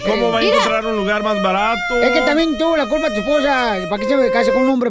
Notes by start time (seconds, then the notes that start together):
0.00 D5
0.81 D#5
1.57 F5
2.35 D#5
3.97 C5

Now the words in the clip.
cómo va a Mira, encontrar un lugar más barato? Es que también tuvo la culpa tu esposa. ¿Para qué se me case con un hombre